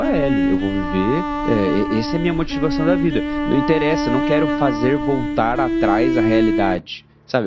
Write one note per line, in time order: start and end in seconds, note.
0.00 0.60 C#4
0.60 2.46 D4
2.50 3.09 C#4
3.09 5.55 D4
5.55 6.78 E4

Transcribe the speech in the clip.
a Ellie. Eu vou viver. É, essa é a minha motivação da vida. Não interessa, não quero fazer voltar atrás a realidade sabe?